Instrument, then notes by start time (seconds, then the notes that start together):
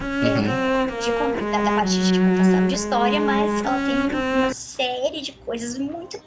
cello
0.00 C#4
0.46 C4
0.88 A#3
1.40 G#3
1.81 F#3
2.74 G#3
3.64 C#4
4.12 C4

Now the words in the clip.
é, de, da, da parte de contação de história, mas ela tem uma série de coisas muito